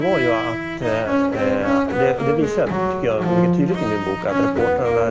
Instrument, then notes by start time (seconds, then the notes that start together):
double bass
0.00 E4
0.81 D#4
1.05 C#4
1.35 C4
1.62 C#4
1.91 B3
2.18 A#3
2.41 G#3
2.69 F#3
3.24 F3
3.74 D#4
4.29 C#4
4.58 B3
4.83 A#3